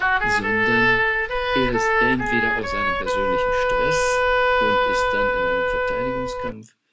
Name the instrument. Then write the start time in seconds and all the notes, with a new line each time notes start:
oboe
0.00 F#4
0.20 G#4
0.42 A4
1.29 B4
1.72 A4
2.19 G#4
2.62 C#5
3.05 B4